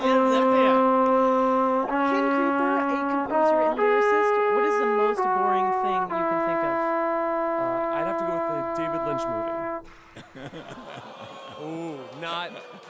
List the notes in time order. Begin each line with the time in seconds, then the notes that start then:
0.00 C4
1.88 C#4
3.29 D#4
3.77 G#4
5.16 F#4
6.09 E4